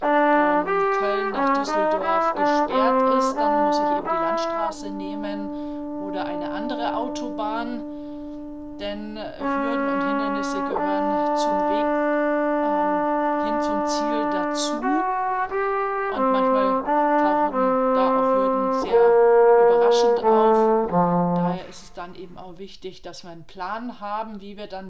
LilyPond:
\new Staff \with { instrumentName = "trombone" } { \time 4/4 \tempo 4 = 89 d'4 g'4 cis'8 dis'8 e'8 d'8 | c'4 d'4 e'4 d'4~ | d'1~ | d'2 cis'2 |
d'1~ | d'2 fis'4 g'4 | c'4 d'4 c'2 | ais2 a4 f4 | }